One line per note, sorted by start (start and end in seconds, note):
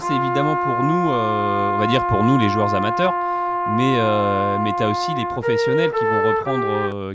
0.00 5.42 F4
5.42 5.91 A#4
5.92 6.42 A4
6.45 6.92 G4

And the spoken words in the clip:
c'est évidemment pour nous, on va dire pour nous, les joueurs amateurs mais, euh, mais tu as aussi les professionnels qui vont reprendre, euh,